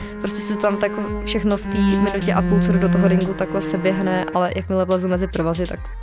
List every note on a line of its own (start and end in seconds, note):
0.00 1.62 G#3
1.64 2.18 G3
2.20 3.24 F3
3.24 4.33 D#3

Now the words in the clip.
Prostě se tam tak všechno v té minutě a půl, co do toho ringu, takhle se běhne, ale jakmile vlezu mezi provazy, tak